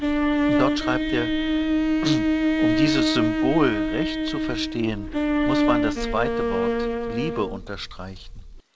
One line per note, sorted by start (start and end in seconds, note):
0.00 0.79 D4
0.79 5.10 D#4
5.13 5.95 D4
5.95 7.60 A#3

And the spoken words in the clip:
Und dort schreibt er, um dieses Symbol recht zu verstehen, muss man das zweite Wort Liebe unterstreichen.